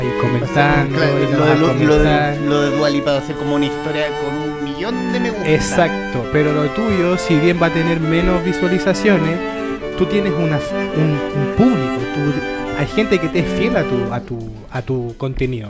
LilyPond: <<
  \new Staff \with { instrumentName = "violin" } { \time 4/4 \tempo 4 = 135 b'4 cis''4 dis''4 e''4 | dis''4 cis''2 fis''4~ | fis''2. a''4 | g''2 e''2 |
f''4 g''4 e''4 fis''4 | e''2 d''2~ | d''2 e''4 g''4~ | g''8 f''8 e''4 d''2 | }
  \new Staff \with { instrumentName = "violin" } { \time 4/4 gis'4 ais'4 c''4 cis''4 | c''4 cis''2 a'4~ | a'1 | b'2 g'4 c''4~ |
c''4 b'4 a'2 | b'4 a'8 g'8 fis'2 | g'1~ | g'2 a'4 g'4 | }
  \new Staff \with { instrumentName = "viola" } { \time 4/4 dis'4 e'4 fis'4 gis'4~ | gis'8 fis'8 e'2 d'4~ | d'1~ | d'2 c'4 g'4 |
a'4 d'4 e'4 d'4~ | d'4 cis'4 a2 | b8 c'8 d'8 b8 c'4 d'8 c'8 | d'4 c'2 b4 | }
  \new Staff \with { instrumentName = "cello" } { \time 4/4 gis4 fis8 e8 dis4 cis4 | gis4 a2 d4~ | d2. fis4 | g2 c'4. b8 |
a4 b4 cis'4 d'4 | g4 a4 d2 | g8 a8 b8 g8 c'4 b4~ | b4 c'4 fis4 g4 | }
>>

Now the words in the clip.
a ir comentando claro, y lo, lo vas de, a comentar. Lo de, lo de Dua Lipa va a ser como una historia con un millón de me gusta. Exacto, pero lo tuyo, si bien va a tener menos visualizaciones, tú tienes una, un, un, público, tú, hay gente que te es fiel a tu, a, tu, a tu contenido.